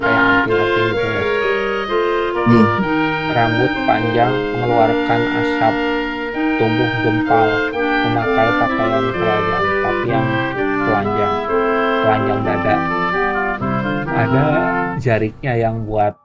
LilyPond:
<<
  \new Staff \with { instrumentName = "oboe" } { \time 4/4 \tempo 4 = 128 ais'4 f''2 dis''4~ | dis''4 d''4 g''2~ | g''4 f''2.~ | f''4. g''2 f''8~ |
f''8 g''4 f''4 e''4 d''8~ | d''4. c''4 d''4 e''8~ | e''8 c''2 d''4.~ | d''4 c''4 ais'4 a'4 | }
  \new Staff \with { instrumentName = "oboe" } { \time 4/4 f'4 c''4 cis''2 | c''4 ais'2. | c''2 ais'2~ | ais'2.~ ais'8 c''8~ |
c''8 g'4 d''4. c''4~ | c''8 b'4 g'4. f'8 e'8~ | e'2~ e'8 a'8 g'8 a'8 | g'8 f'8 e'8 f'8 g'8 e'8 f'4 | }
  \new Staff \with { instrumentName = "clarinet" } { \time 4/4 cis'4 f'4 ais'2 | f'2 dis'2~ | dis'2 d'2~ | d'4. dis'2~ dis'8~ |
dis'8 d'4 c'8 d'8 e'16 f'16 g'8 a'8~ | a'8 g'8 f'8 e'4 d'4 b8~ | b8 c'2.~ c'8 | b4 g4 c'2 | }
  \new Staff \with { instrumentName = "tuba" } { \time 4/4 ais4 a4 ais8 gis8 g4 | a4 ais4 dis4 dis'8 d'8 | c'8 ais8 gis4 ais2~ | ais4. dis'2 a8~ |
a8 ais4 a8 b8 c'4 f8~ | f8 g4 c4 g4 gis8~ | gis8 a4. g8 f8 e8 f8 | g4 c8 d8 e8 c8 f4 | }
>>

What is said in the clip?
kayak anting-anting gitu ya? Mhm. Rambut panjang mengeluarkan asap, tubuh gempal, memakai pakaian kerajaan, tapi yang telanjang, telanjang dada. Ada jariknya yang buat